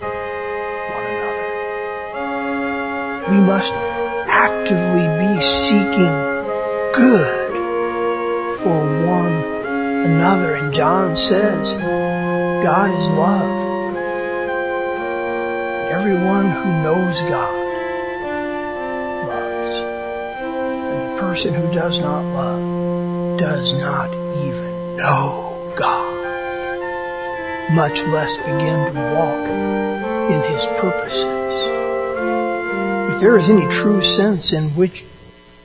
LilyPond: <<
  \new Staff \with { instrumentName = "trumpet" } { \time 4/4 \tempo 4 = 56 dis''2 f''4 g''4 | gis''4 f''4 dis''4 cis''4 | dis''4 f''4 dis''4 gis''4 | ais''4 gis''8 g''2~ g''8 |
a''2 g''2 | a''1~ | a''8 g''8 a''4 ais''8 a''8 g''4~ | g''8 f''8 e''4 f''4 c''8 d''8 | }
  \new Staff \with { instrumentName = "horn" } { \time 4/4 c''2 cis''2 | dis''4 cis''4 c''4 ais'4 | gis'2~ gis'8 ais'8 c''4 | cis''4 c''4 cis''4 c''4~ |
c''4 d''2 c''4~ | c''1~ | c''2 ais'8 c''8 d''8 ais'8 | c''8 d''8 c''4. ais'8 a'4 | }
  \new Staff \with { instrumentName = "saxophone" } { \time 4/4 gis'2. ais'4 | gis'2~ gis'8 fis'8 f'4 | dis'4 cis'4 c'4 f'4~ | f'2. e'4 |
f'2. e'4 | f'1~ | f'2~ f'8 e'8 d'4 | a'4 g'4 f'2 | }
  \new Staff \with { instrumentName = "double bass" } { \time 4/4 gis2 cis'4 c'8 ais8 | c'4 cis'4 gis4 ais4 | c'4 cis'4 gis8 g8 f4 | g4 gis4 ais4 c'4 |
f'8 e'8 d'8 c'8 ais4 c'4 | f1 | f'4. e'8 d'8 c'8 ais8 g8 | a8 ais8 c'8 ais8 a8 g8 f4 | }
>>